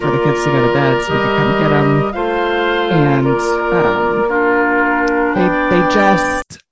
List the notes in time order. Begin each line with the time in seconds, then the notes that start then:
0.00 A#3 F4 A#4 D5
1.06 G3 G4 D#5
2.12 A3 F4 C5 F5
3.22 A#3 A#4 D5
4.28 D4 F4 A#4
5.33 B3 D5 G5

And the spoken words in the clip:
for the kids to go to bed so we could come get them. And um, they they just